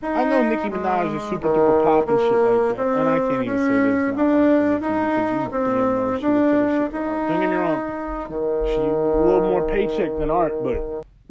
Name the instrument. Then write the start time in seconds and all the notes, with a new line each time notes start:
bassoon
0.02 D#4
0.70 G#3
1.41 D#3
2.06 A#3
2.76 C4
3.45 C#4
4.16 D4
4.80 D#4
5.51 C4
6.21 D4
6.92 D#4
8.29 D#3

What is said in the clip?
I know Nicki Minaj is super duper pop and shit like that, and I can't even say that it's not art for Nicki because you damn know she looks at her shit for art. Don't get me wrong, she a little more paycheck than art, but